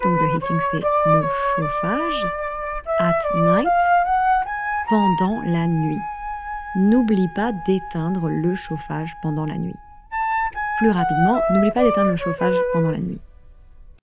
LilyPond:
\new Staff \with { instrumentName = "flute" } { \time 4/4 \tempo 4 = 148 b'4 cis''4 d''4 cis''4 | d''2. e''4 | d''4 f''4 fis''4 gis''4 | ais''4 gis''2.~ |
gis''1~ | gis''1~ | gis''4 a''4 gis''4 fis''4 | e''4 d''4 cis''8 b'4. | }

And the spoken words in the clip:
Donc the heating, c'est le chauffage. At night, pendant la nuit. N'oublie pas d'éteindre le chauffage pendant la nuit. Plus rapidement, n'oublie pas d'éteindre le chauffage pendant la nuit.